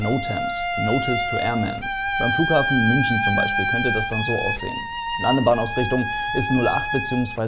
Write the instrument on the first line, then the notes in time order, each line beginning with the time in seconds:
violin
0.00 F5
1.80 G5
4.11 G#5
4.59 A#5
5.52 G#5